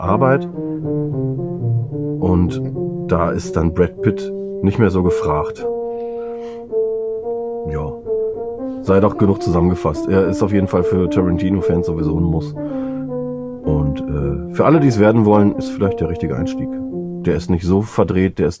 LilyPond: \new Staff \with { instrumentName = "tuba" } { \time 4/4 \tempo 4 = 110 f4 dis8 d8 c8 f8 ais,8 d8 | dis8 c8 f4~ f16 fis4 g8.~ | g4~ g16 a4 ais4.~ ais16~ | ais16 a4 ais4. a8 ais8 c'16~ |
c'16 d'8 e'8 f'4 e'8 d'8 cis'8 a16~ | a16 d'4 a8. d4 d'16 c'8. | b4 c'4 f4 f'8 e'8 | d'8 c'8 ais4 c'4 f4 | }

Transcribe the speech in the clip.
Arbeit. Und da ist dann Brad Pitt nicht mehr so gefragt. Ja. Sei doch genug zusammengefasst. Er ist auf jeden Fall für Tarantino-Fans sowieso ein Muss. Und äh, für alle, die es werden wollen, ist vielleicht der richtige Einstieg. Der ist nicht so verdreht, der ist